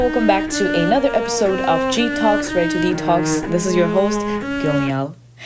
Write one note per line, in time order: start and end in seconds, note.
0.00 0.49 D#4
0.50 0.95 D4
0.95 1.44 A#3
1.49 1.97 C4
1.97 2.46 D4
2.47 2.93 D#4
2.93 3.42 D#3
3.46 4.41 G#3
4.41 4.90 C#4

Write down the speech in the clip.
Welcome back to another episode of G Talks Ready to Detox. This is your host, Gulniyal.